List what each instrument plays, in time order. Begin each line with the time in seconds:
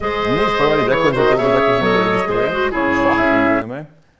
0.00 bassoon G#3, clarinet G#4, oboe C5, flute D#5
0.89 bassoon E3, oboe C#5, flute C#5
1.12 bassoon D#3, clarinet F#4, oboe C5, flute D#5
1.36 bassoon C#3, clarinet G#4, oboe C#5, flute E5
1.80 bassoon F#3, clarinet A4, flute D#5
2.24 bassoon G#3, clarinet G#4, oboe C5
2.51 clarinet F#4
2.71 bassoon C#3, clarinet E4, oboe G#4, flute C#5
3.17 bassoon C#4, flute E5